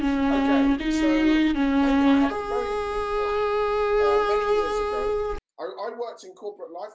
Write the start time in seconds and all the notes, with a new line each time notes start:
0.00 C#4
0.79 D#4
1.55 C#4
2.30 G#4